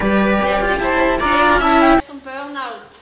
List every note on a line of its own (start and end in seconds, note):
0.00 0.40 G3
0.00 1.19 G4
0.00 0.75 B4
0.00 0.78 D5
0.41 0.60 G4
0.60 0.79 F4
0.78 1.19 E4
0.78 1.19 C5
0.78 1.18 A5
1.19 1.58 D4
1.19 1.59 F4
1.19 1.59 D5
1.19 1.60 A#5
1.58 1.98 C#4
1.58 1.99 E4
1.58 1.99 E5
1.58 1.81 A5
1.81 2.00 G5